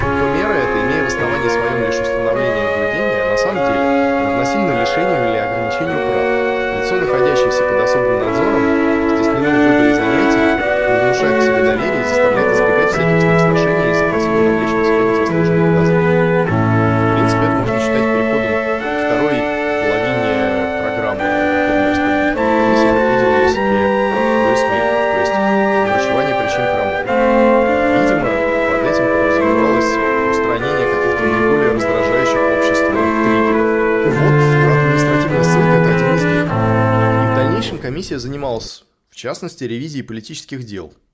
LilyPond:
<<
  \new Staff \with { instrumentName = "trumpet" } { \time 4/4 \tempo 4 = 51 cis''2 dis''4 f''4~ | f''4 fis''4 d''4 e''4 | fis''2 e''8 d''8 e''8 d''8 | cis''4 b'4 a'4 e''4 |
fis''2 g''4 a''4 | ais''2 g''4 f''4 | e''8 d''8 c''4 d''4 e''8 d''8 | c''8 b'8 c''4 b'4 a'4 | }
  \new Staff \with { instrumentName = "horn" } { \time 4/4 gis'4 ais'8 cis''4 c''8 cis''4~ | cis''2 b'4 a'4~ | a'4 d''8 cis''8 b'8 a'8 gis'4 | a'4 gis'4 e'4 cis''4 |
d''2. c''4 | b'8 c''8 d''2 c''4 | b'4. a'8 gis'8 a'8 b'4 | a'2 gis'4 e'4 | }
  \new Staff \with { instrumentName = "cello" } { \time 4/4 f'2 gis'2~ | gis'4 fis'2 e'4 | d'8 e'8 fis'4 b4 e'4~ | e'4. b8 cis'4 a'4~ |
a'2 d'4 e'8 fis'8 | g'2. c'8 d'8 | e'2 f'4 e'4~ | e'4 f'8 d'8 b8 c'16 d'16 c'4 | }
  \new Staff \with { instrumentName = "double bass" } { \time 4/4 cis'8 c'8 ais4 gis4 cis'4 | b4 ais4 b4 cis'4 | d'8 cis'8 b8 a8 gis8 fis8 e4 | a4 e4 a,4 a4 |
d'4 c'4 b4 a4 | g8 a8 ais8 g8 c'8 b8 a4 | gis4 a8 c'8 b8 a8 gis4 | a4 d4 e4 a,4 | }
>>